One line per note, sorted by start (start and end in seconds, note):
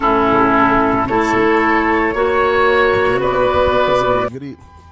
0.00 1.08 A2
0.00 1.07 C#4
0.00 1.08 E4
0.00 1.06 A4
1.06 2.14 A3
1.06 2.14 E4
1.06 2.15 A4
1.06 3.21 C#5
2.14 3.19 A#3
2.14 4.28 F#4
2.14 3.20 C#5
3.19 4.26 B3
3.19 4.27 B4
3.19 4.28 D5